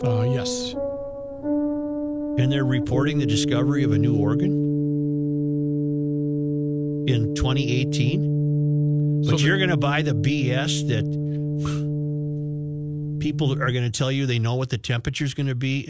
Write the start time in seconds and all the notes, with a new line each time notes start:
0.00 B3
0.72 C#4
1.42 D4
2.91 D3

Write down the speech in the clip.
Uh, yes. And they're reporting the discovery of a new organ in 2018. So But the- you're going to buy the BS that people are going to tell you they know what the temperature is going to be